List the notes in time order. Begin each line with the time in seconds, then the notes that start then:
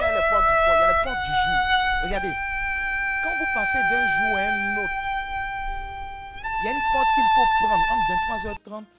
0.00 E5
1.06 F#5
2.15 G5
6.43 A5